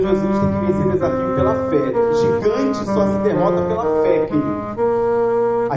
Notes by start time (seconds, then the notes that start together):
0.02 G3
0.98 C4
1.93 A#3
2.40 G#3
2.85 G3
3.32 F3
3.80 D#3
4.29 G#3
4.76 A#3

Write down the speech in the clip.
Jesus tem que vencer desafio pela fé. Gigante só se derrota pela fé, querido. A